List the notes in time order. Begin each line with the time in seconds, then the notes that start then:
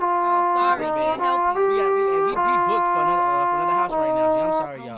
0.00 F4
0.78 D#4
1.18 F4
1.55 G4
2.35 F4
3.90 D#4